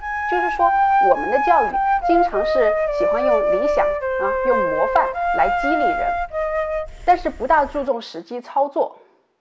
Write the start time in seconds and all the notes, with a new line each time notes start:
0.00 G#5
0.58 G5
1.13 G#5
1.72 G5
2.01 F5
2.32 D#5
2.87 D5
4.00 C5
5.13 F5
6.30 D#5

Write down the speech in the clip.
就是说我们的教育经常是喜欢用理想啊，用模范来激励人，但是不大注重实际操作；